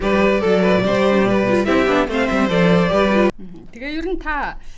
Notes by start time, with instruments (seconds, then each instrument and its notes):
0.00 cello G3, viola G4, violin B4 D5
0.41 cello F#3, violin A4, viola A4
0.61 violin B4
0.83 cello G3, viola G4, violin C5
1.27 violin B4
1.48 viola F4
1.65 cello C4, viola E4, violin G4 E5
1.86 cello B3, viola D4
2.07 cello A3, viola C4, violin C5 F5
2.26 cello G3, violin E5
2.49 cello F3, viola A4, violin D5
2.88 cello G3, viola G4, violin B4
3.14 viola F4